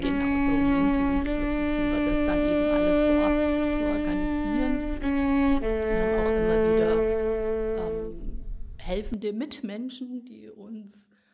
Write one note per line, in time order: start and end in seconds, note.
0.00 1.25 C#4
1.25 5.00 D4
5.01 5.61 C#4
5.61 8.11 A3